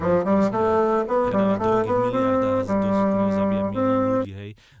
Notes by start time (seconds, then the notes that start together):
0.00 F3
0.24 G3
0.51 A3
1.07 B3
1.31 G3
1.58 A3
1.85 B3
2.11 C4
2.67 G3
3.73 C4